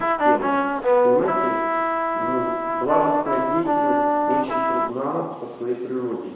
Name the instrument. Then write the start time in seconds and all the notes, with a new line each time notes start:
trombone
0.00 E4
0.19 D4
0.41 C#4
0.82 B3
1.27 E4
2.87 D4
3.25 E4
3.65 D4
4.49 E4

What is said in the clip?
тема. Понимаете, ну, благостная деятельность очень трудна по своей природе.